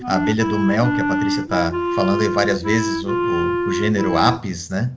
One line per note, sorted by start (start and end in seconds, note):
0.00 0.11 B3
0.11 0.34 D4
0.36 0.79 E4
0.79 1.47 D4
1.47 1.69 E4
1.69 2.59 F4
2.61 3.04 E4
3.04 3.94 F4
3.94 4.38 E4